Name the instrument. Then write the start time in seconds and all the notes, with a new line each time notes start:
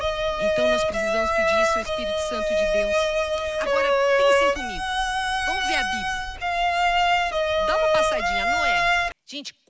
violin
0.00 D#5
0.93 E5
1.85 D#5
3.66 C#5
4.55 F#5
6.40 F5
7.31 D#5
8.19 F5